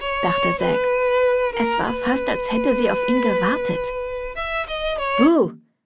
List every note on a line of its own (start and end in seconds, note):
0.00 0.59 C#5
0.59 1.52 B4
1.52 1.83 A#4
1.86 4.35 B4
4.35 4.66 E5
4.67 4.98 D#5
4.98 5.29 C#5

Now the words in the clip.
dachte Zack. Es war fast, als hätte sie auf ihn gewartet. Buh!